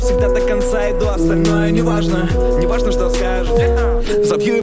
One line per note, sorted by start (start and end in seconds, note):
0.01 1.15 B3
1.15 2.30 E3
2.30 3.46 B3
3.46 4.04 A#3
4.06 4.62 G#3